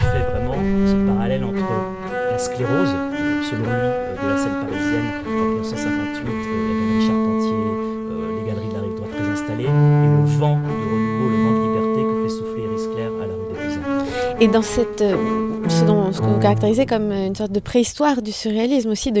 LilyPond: \new Staff \with { instrumentName = "double bass" } { \time 4/4 \tempo 4 = 115 b4 g2 fis4 | b4 cis'4 d'4 b4 | cis'4 d'4 a4 d'4 | a1~ |
a4. d'4 d4.~ | d8 a2.~ a8~ | a2 d'8 cis'8 b8 a8 | gis4 a4 e4 a,4 | }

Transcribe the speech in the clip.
fait vraiment ce parallèle entre la sclérose, euh, selon lui, euh, de la scène parisienne en 1958, euh, la galerie Charpentier, les galeries de la rive droite très installées, et le vent de renouveau, le vent de liberté que fait souffler Iris Claire à la rue des Beaux-Arts. Et dans cette, ce, dont, ce que vous caractérisez comme une sorte de préhistoire du surréalisme aussi, de